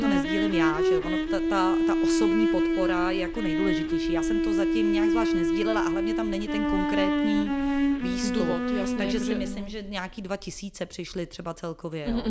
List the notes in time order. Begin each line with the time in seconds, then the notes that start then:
0.00 C#4
0.24 D#4
0.51 E4
0.73 F#4
1.03 D#4
1.26 E4
3.36 D#4
3.89 E4
6.46 D4
7.46 C#4
8.00 B3